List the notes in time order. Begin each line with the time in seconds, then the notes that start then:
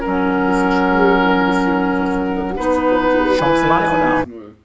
0.00 C#4 A#4 F#5
0.06 F#3
2.56 B3 D#4 B4
3.38 E3 E4 G#5
3.86 D#4